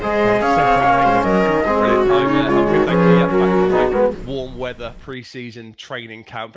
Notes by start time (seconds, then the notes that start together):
0.00 G#3 G#4 C5 D#5
0.41 C#4 C#5 F5
0.62 C4
0.82 A#3 C#4
1.03 G#3 C5
1.22 F#3 A#4 D#5
1.46 D#3
1.64 G#3 C4 G#4
1.86 F#4
2.05 C#3 C#4 C#5
2.26 D#4
2.47 G#3 F4
2.67 D#3 F#4
2.87 F3 C#4 G#4 B4
3.29 F#3 F#4 A#4
3.69 B3 D#4 G#4
3.91 G#3 B3 A#4
4.00 B4